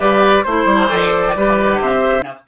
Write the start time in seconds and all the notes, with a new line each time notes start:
0.00 G3 G4 B4 D5
0.43 A3 E4 C5
0.65 G3
0.87 F3 A4 D5
1.35 G3 G4 B4
1.80 C4 C5 E5